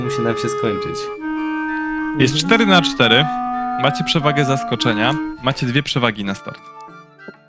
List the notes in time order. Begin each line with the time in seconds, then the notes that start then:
0.00 G#4
1.17 D#4
2.39 C#4
2.97 B3
4.16 A#3
4.75 D#4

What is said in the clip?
musi nam się skończyć. Jest Mhm. 4 na 4. Macie przewagę zaskoczenia. Macie dwie przewagi na start.